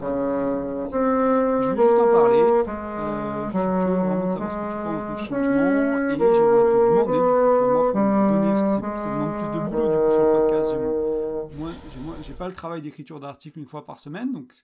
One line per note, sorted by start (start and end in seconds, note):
0.00 0.88 C#3
0.91 1.76 C4
1.76 2.64 A#3
2.66 3.53 G#3
3.53 4.38 F#3
4.38 5.26 G#3
5.30 6.18 C#4
6.18 7.05 A#3
7.05 7.93 B3
7.93 8.80 G3
8.80 9.69 G#3
9.71 11.47 D#3